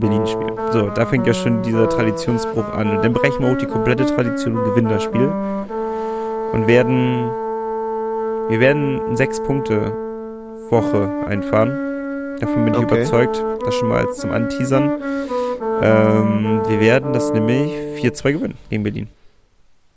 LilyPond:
\new Staff \with { instrumentName = "bassoon" } { \time 4/4 \tempo 4 = 106 a,4 a8 gis8 fis4 e4 | a8 gis8 a8 b8 cis'8 a8 d'8 cis'8 | b8 a8 g4 a2~ | a1~ |
a2. d'4 | cis'2 d'4 a4 | b4 cis'4 d'8 cis'8 b8 a8 | g4 a4 d2 | }